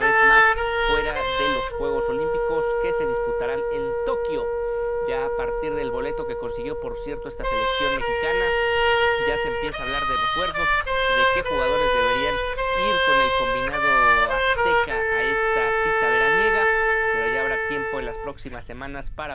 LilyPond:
\new Staff \with { instrumentName = "oboe" } { \time 4/4 \tempo 4 = 105 a'4 ais'4 c''4 ais'4~ | ais'1~ | ais'1~ | ais'4 c''4 ais'2~ |
ais'4 dis''4. d''8 c''4 | b'2 c''2 | d''4 c''8 ais'8 a'2~ | a'1 | }